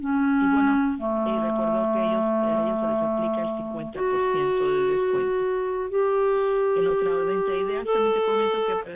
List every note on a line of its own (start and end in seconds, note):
0.00 0.97 C#4
0.97 3.93 A3
3.94 5.90 F#4
5.90 7.85 G4
7.85 8.83 A4